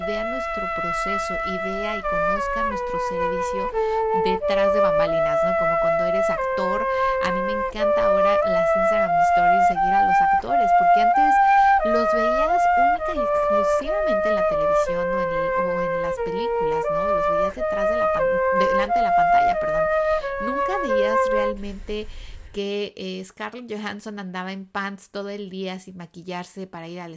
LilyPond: \new Staff \with { instrumentName = "flute" } { \time 4/4 \tempo 4 = 89 e''2. d''8 cis''8 | b'4. a'4 d''4 e''8~ | e''4. c''2 d''8~ | d''8 e''4 f''4 g''4 f''8~ |
f''8 g''4 dis''4 f''8. dis''16 d''8~ | d''8 dis''4 d''8 c''2 | ais'4 d''4 dis''4 c''4 | f''4 dis''4 cis''4 c''4 | }